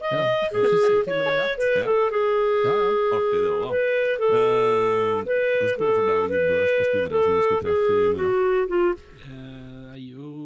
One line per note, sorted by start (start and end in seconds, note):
0.00 0.51 D#5
0.51 1.04 G#4
1.06 1.57 C#5
1.57 1.84 B4
1.84 2.10 A4
2.10 3.68 G#4
3.69 4.18 B4
4.18 5.24 A4
5.25 5.78 B4
5.78 6.29 A4
6.29 7.08 B4
7.10 7.62 A4
7.62 8.15 G#4
8.15 8.67 F#4
8.67 8.94 F4